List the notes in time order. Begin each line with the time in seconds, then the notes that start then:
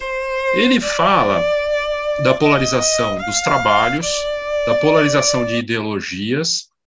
0.00 C5
0.81 D5
2.40 D#5
3.19 F5
4.01 D5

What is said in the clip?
Ele fala da polarização dos trabalhos, da polarização de ideologias,